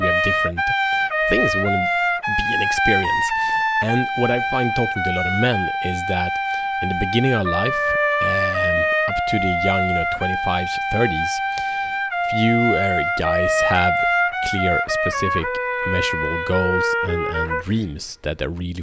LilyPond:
\new Staff \with { instrumentName = "trumpet" } { \time 4/4 \tempo 4 = 109 dis''4 g''4 dis''4 f''4 | gis''4 g''8 ais''8 a''4 g''4~ | g''4 fis''4 g''2~ | g''4. d''2 dis''8~ |
dis''8 f''2 g''4.~ | g''2 f''2 | dis''4 f''4 fis''8 f''8 dis''8 cis''8 | b'2 ais'4 gis'8 ais'16 b'16 | }